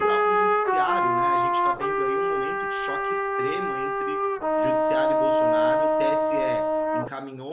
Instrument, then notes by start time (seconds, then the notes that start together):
trombone
0.00 G#4
0.66 F#4
0.88 F4
1.80 G4
4.41 D#4